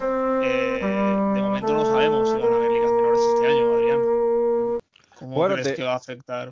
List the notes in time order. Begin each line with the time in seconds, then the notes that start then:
0.00 C4
0.80 G3
1.60 A3
2.40 A#3